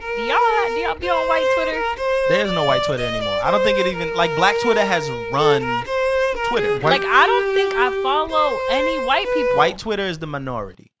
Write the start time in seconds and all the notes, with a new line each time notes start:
0.00 A#4
1.02 C5
1.72 A#4
1.97 C5
2.45 D5
2.97 D#5
3.21 D5
3.44 C5
3.92 A#4
5.37 A4
5.60 A#4
5.86 C5
6.34 A#4
6.56 G#4
6.82 G4
8.29 C5
9.24 B4